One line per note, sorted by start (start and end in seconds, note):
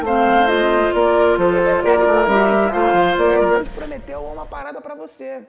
0.00 0.90 A3
0.00 0.47 C4
0.00 0.94 C5
0.00 0.47 F5
0.47 2.26 F4
0.47 0.92 D#5
0.92 1.37 A#3
0.92 1.39 A#4
0.92 1.37 D5
1.37 1.82 F3
1.37 1.83 A4
1.37 1.82 C5
1.82 2.06 A#3
1.82 2.72 A#4
1.82 2.27 D5
2.06 2.26 A3
2.26 2.71 G3
2.26 2.71 G4
2.26 2.72 E5
2.71 2.92 A3
2.71 3.61 F4
2.71 3.39 C5
2.71 3.17 F5
2.92 3.15 F3
3.17 3.62 A#3
3.17 3.62 D5
3.40 3.62 A#4